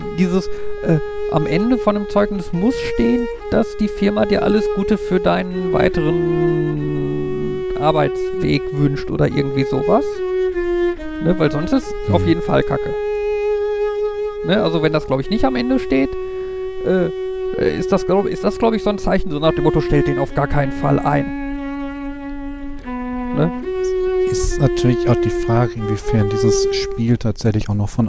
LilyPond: \new Staff \with { instrumentName = "viola" } { \time 4/4 \tempo 4 = 71 gis'2. ais'4 | gis'2~ gis'8 fis'8 f'4 | fis'2. gis'4 | fis'8 f'8 dis'4 gis'2~ |
gis'2 fis'2~ | fis'2. f'4 | cis'2. b4 | fis'4 f'4. g'16 gis'16 g'4 | }